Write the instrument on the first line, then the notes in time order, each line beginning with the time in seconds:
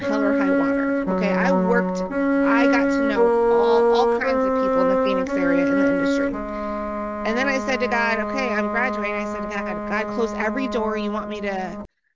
bassoon
0.00 C#4
1.05 F#3
2.09 C#4
3.15 A#3
4.22 C4
5.26 C#4
6.32 G#3